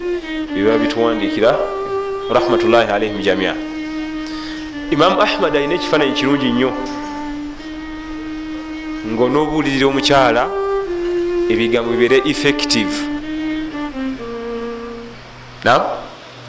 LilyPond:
\new Staff \with { instrumentName = "viola" } { \time 4/4 \tempo 4 = 127 f'8 dis'8 d'4 dis'4 g'4~ | g'4 f'4 dis'2~ | dis'2 d'2~ | d'1 |
dis'1~ | dis'4 d'4 g'4 f'4~ | f'4 fis'8 g'8 d'2 | dis'4 d'8 c'8 ais2 | }